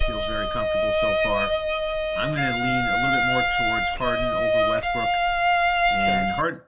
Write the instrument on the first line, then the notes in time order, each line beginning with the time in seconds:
violin
0.00 D#5
2.36 F5
4.01 D#5
4.82 F5